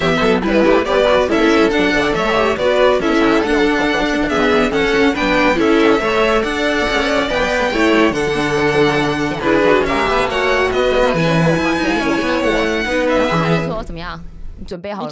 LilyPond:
<<
  \new Staff \with { instrumentName = "violin" } { \time 4/4 \tempo 4 = 140 e''4 b'4 d''4 e''4 | fis''4 e''4 d''4 e''4 | fis''2 e''4 fis''4 | g''4 e''2 fis''4~ |
fis''4 g''2 fis''4~ | fis''2 b'4 e''4 | fis''4 dis''4 gis''2~ | gis''4 fis''4. e''4. | }
  \new Staff \with { instrumentName = "violin" } { \time 4/4 g'8 a'8 b'8 g'8 b'4 a'4~ | a'8 d''8 cis''4 b'4 a'4~ | a'2 gis'4 a'4 | b'4 a'4 cis''4 d''4~ |
d''2 cis''4 a'4~ | a'2 gis'4 ais'8 b'8 | cis''4 b'2. | cis''2 b'2 | }
  \new Staff \with { instrumentName = "viola" } { \time 4/4 b4 e'4 g'8 fis'8 e'4 | d'8 a'4 g'8 fis'4 e'4 | d'2 b4 cis'4 | d'4 e'4 a'2~ |
a'4 b'4 e'4 d'4~ | d'2 e'8 fis'8 g'4 | fis'2 e'2~ | e'2 dis'4 gis'4 | }
  \new Staff \with { instrumentName = "cello" } { \time 4/4 e8 fis8 g8 a8 b4 cis'4 | d'4 a4 b4 cis'4 | d'2. cis'4 | b4 cis'4 a4 d'4 |
cis'4 b4 a4 d4~ | d2 d'4 cis'8 b8 | ais4 b4 e4 e'8 dis'8 | cis'8 b8 a4 b4 e4 | }
>>